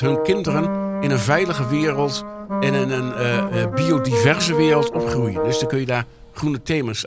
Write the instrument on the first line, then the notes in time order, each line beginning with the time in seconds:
bassoon
0.00 D#3
0.45 G3
1.29 G#3
2.47 G3
2.89 G#3
3.30 G3
3.50 F3
3.70 C4
4.09 A#3
4.31 G#3
4.49 A#3
4.91 A#2
5.33 D#3